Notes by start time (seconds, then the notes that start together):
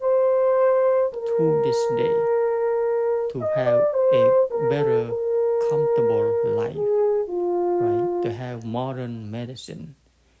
0.00 C5
1.12 A#4
3.40 D#5
3.66 D5
3.93 C5
4.50 A#4
4.77 A4
5.08 A#4
6.74 G#4
7.27 F4